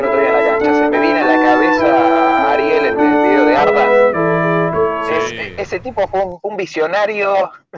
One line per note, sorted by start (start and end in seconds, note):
0.00 0.59 C#4
0.00 0.61 E4
0.00 1.19 A4
0.00 0.60 E5
0.60 1.19 D4
0.60 0.91 D4
0.60 0.89 F#5
0.91 1.20 E4
0.91 1.21 G5
1.19 1.78 D#4
1.19 1.76 F#4
1.19 2.36 B4
1.19 1.79 A5
1.76 2.94 E4
1.76 2.37 E4
1.76 2.97 G5
2.37 2.96 C#4
2.37 3.56 A4
2.94 3.68 D4
2.94 3.56 D4
2.94 3.56 F#5
3.56 4.12 G#3
3.56 4.14 B4
3.56 4.13 E5
3.70 4.13 B3
4.12 4.71 E3
4.12 5.31 E4
4.12 4.41 A4
4.12 4.72 D5
4.41 4.71 G#4
4.73 5.32 A3
4.73 5.32 A4
4.73 5.31 C#5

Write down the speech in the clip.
el otro día en la cancha, se me viene a la cabeza Ariel, el del video de Ardan. Sí, Es- ese tipo fue un, un visionario,